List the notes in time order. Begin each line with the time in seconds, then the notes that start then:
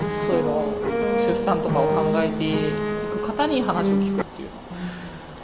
0.00 G#3
0.88 A#3
1.69 D#3
2.53 G#3
3.77 G3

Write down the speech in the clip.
そういうの出産とかを考えていく方に話を聞くっていうね